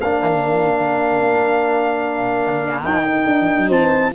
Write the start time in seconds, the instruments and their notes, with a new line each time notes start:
0.00 tuba A#3, trombone D4, horn A#4, trumpet F5
2.83 trombone D#4, tuba D#4, trumpet G5
3.26 tuba D4
3.68 tuba C4, horn C5, trumpet A5